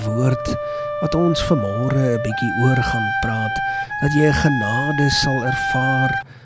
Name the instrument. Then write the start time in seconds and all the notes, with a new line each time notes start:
clarinet
0.00 D5
2.30 G5
3.88 G#5
5.44 G5